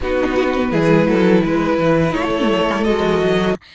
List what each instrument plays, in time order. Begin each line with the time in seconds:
0.00 cello B3, viola D#4, violin F#4 B4
0.71 cello E3, viola E4, violin G#4
1.06 cello F#3, violin A4
1.44 cello G#3, violin B4
1.78 cello E3
2.14 cello A3, violin A4 C#5
2.84 cello G#3, viola F#4, violin D#5
3.21 cello F#3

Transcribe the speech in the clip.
အပြစ်ကင်းတဲ့ဇနီးမောင်နှံနဲ့ဖျားသခင်ရဲ့ကောင်းကင်တမန်တွေဟာ